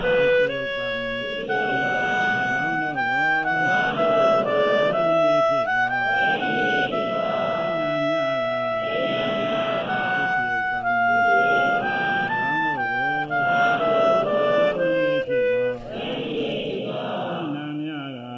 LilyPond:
\new Staff \with { instrumentName = "clarinet" } { \time 4/4 \tempo 4 = 122 b'4 cis''2 fis''4~ | fis''2 g''4 fis''4 | e''4 d''4 e''4. fis''8 | g''4 fis''4 e''2~ |
e''1 | fis''2 f''2 | g''4 a''4 g''4 f''4 | e''4 d''4 c''4 b'4 | }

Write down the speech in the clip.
သစ္ယုပ္ပံ၎င်းတို့ကိုဆွဲမိပြီးဖြစ်သောသိဏများကသစ္ယုပ္ပံ၎င်းတို့ကိုဆွဲမိပြီးဖြစ်သောသိဏများက